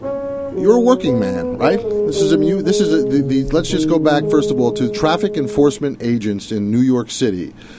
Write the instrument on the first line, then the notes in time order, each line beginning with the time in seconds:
tuba
0.01 C#4
0.54 F#3
1.04 B3
1.59 A#3
1.83 G#3
2.14 G3
2.63 G#3
3.15 C#3
3.69 D#3
4.20 G#3